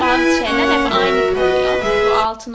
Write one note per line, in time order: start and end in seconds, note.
0.00 0.45 E4
0.00 0.47 E4
0.00 0.45 B4
0.00 0.45 G#5
0.45 0.90 A#3
0.45 0.91 C#4
0.45 0.89 C#5
0.45 0.88 F#5
0.88 1.34 F#3
0.88 1.80 F#4
0.88 1.34 A#4
0.88 1.33 E5
1.34 1.81 B3
1.34 2.24 B4
1.34 1.81 D#5
1.81 2.25 G#3
1.81 2.25 G#4
1.81 2.25 E5